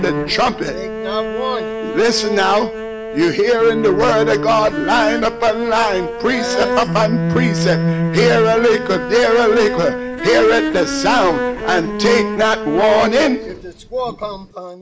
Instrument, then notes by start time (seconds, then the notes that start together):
cello
0.00 D3
0.29 A3
3.59 D3
4.70 D4
5.23 A#3
6.32 B3
6.85 E3
8.53 B3
10.18 E4
10.45 D#4
10.73 C#4
11.26 B3
11.59 A3
11.83 G#3
12.38 A3